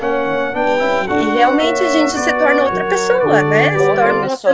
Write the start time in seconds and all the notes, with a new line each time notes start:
0.00 A#3 C#4 C#5 F#5
0.53 B3 D4 B4 G5
0.78 C#4 E4
1.05 D4 F#4 A4 F#5
1.33 B4
1.59 A#3 C#5 E5
2.13 B3 B4 D5
2.65 F#3 A#4 C#5
3.19 D3 A4 D5
3.72 G3 G4 B4
4.00 F4 A4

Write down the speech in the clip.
Uhum. E, e, realmente a gente se torna outra pessoa, né? Outra se torna pessoa.